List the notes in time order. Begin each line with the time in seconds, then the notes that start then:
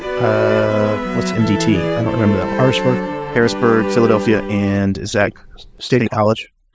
0.00 B3 F#4 B4 D5
0.35 A3
0.68 G#3 B3 E5
1.04 F#3
1.37 E3 E4 A4
1.71 G#4 D5
2.03 A3 A4 C5
2.40 G3
2.72 F#3 D4
3.06 D3
3.38 G3 G4 B4